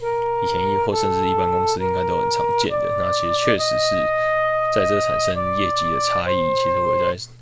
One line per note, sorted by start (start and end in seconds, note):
0.00 0.89 A#4
0.89 1.77 A4
1.77 2.67 A#4
2.68 3.57 D5
3.57 5.34 D#5
5.34 6.24 D5
6.24 7.14 C5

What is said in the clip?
以前一或甚至一般公司应该都很常见的。那其实确实是。在这产生业绩的差异，其实我也在